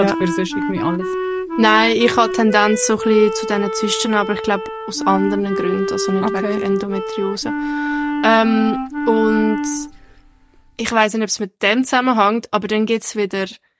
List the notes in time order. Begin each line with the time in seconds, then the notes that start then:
0.00 E4
0.48 D4
0.73 E4
0.97 F#4
1.46 E4
1.96 F#4
2.45 B4
2.96 A4
4.94 D4
5.41 G4
6.87 A4
7.42 D4
8.39 C4
8.90 D4